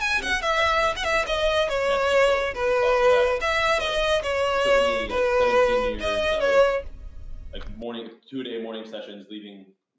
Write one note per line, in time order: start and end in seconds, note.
0.00 0.21 G#5
0.22 0.42 F#5
0.42 0.95 E5
0.96 1.04 F#5
1.04 1.25 E5
1.26 1.68 D#5
1.68 2.54 C#5
2.54 3.39 B4
3.41 3.79 E5
3.79 4.22 D#5
4.22 5.07 C#5
5.09 5.94 B4
6.00 6.40 D#5
6.40 6.82 C#5